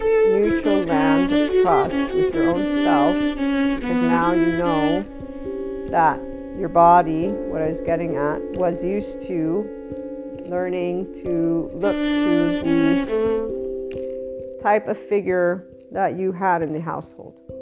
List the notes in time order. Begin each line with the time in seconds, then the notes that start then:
0.00 A4
0.43 E4
0.63 D4
0.88 C#4
1.29 D4
1.48 F#4
1.66 G4
1.90 C#4
2.09 F#4
2.33 E4
2.55 D4
3.36 C#4
3.81 B3
4.22 E4
4.64 D4
5.03 C#4
11.84 D4
12.64 C#4
13.08 A3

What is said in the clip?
neutral land of trust with your own self because now you know that your body, what I was getting at, was used to learning to look to the type of figure that you had in the household.